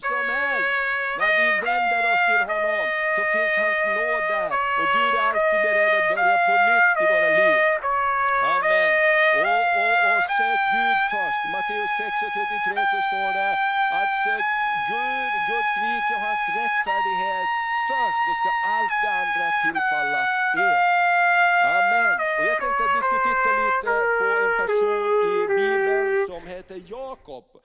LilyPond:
\new Staff \with { instrumentName = "trumpet" } { \time 4/4 \tempo 4 = 73 cis''4. dis''8 f''4 dis''4~ | dis''4. cis''4 dis''4 f''8~ | f''8 dis''4 cis''4 dis''4 f''8~ | f''8 g''4 gis''2 g''8~ |
g''4. gis''2~ gis''8~ | gis''8 ais''2~ ais''8 gis''4 | fis''4 f''2 dis''8 cis''8 | c''4 ais'4 gis'4 g'4 | }